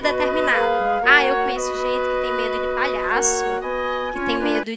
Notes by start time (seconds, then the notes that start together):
0.00 B3 F#4 B4 D#5
0.51 A#3 G#4 F5
0.79 G#3
1.01 A#3 F#4 C#5 F#5
1.55 B3 B4 D#5
3.09 A#3 C#5 F#5
3.60 B3 D#5 G#5
4.12 C#4 F4 C#5
4.39 D4 B4